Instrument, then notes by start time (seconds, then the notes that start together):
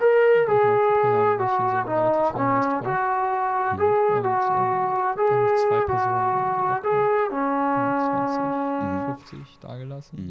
trombone
0.00 A#4
0.47 G#4
1.38 F#4
1.86 D#4
2.36 C#4
2.84 F#4
3.78 G#4
4.23 F#4
5.17 G#4
5.88 F#4
6.83 G#4
7.30 C#4